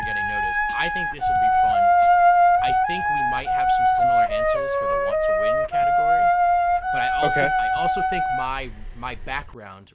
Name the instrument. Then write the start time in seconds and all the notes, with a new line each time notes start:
flute
0.00 G#5
1.18 F#5
1.73 F5
2.56 F#5
2.84 G#5
3.44 F#5
3.99 F5
4.28 D#5
4.55 C#5
5.10 D#5
5.70 F5
6.80 F#5